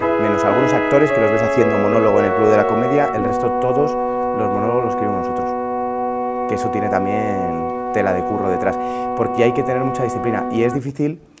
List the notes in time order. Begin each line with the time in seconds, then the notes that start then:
0.00 E4 G#4 B4 E5
0.54 D#4
1.05 C#4 C#5
1.58 B3
2.09 A#3 F#4
3.13 B3 B4 D#5